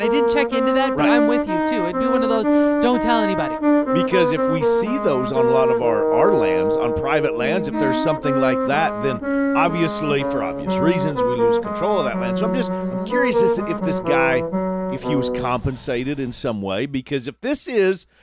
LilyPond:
\new Staff \with { instrumentName = "bassoon" } { \time 4/4 \tempo 4 = 124 ais4 c'4 d'4 dis'4 | c'4 d'4 dis'4. d'8 | c'8 b8 c'8 ais8 gis4 ais4 | dis1 |
dis'4 c'4 gis4 cis'4 | gis4 cis4 fis4 b8 ais8 | gis4 fis2 b8 ais8 | gis8 fis8 e4 fis4 b,4 | }